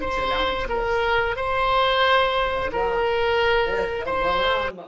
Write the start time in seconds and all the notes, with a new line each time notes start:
0.00 C5
0.69 A#4
1.36 C5
2.72 A#4
4.05 C5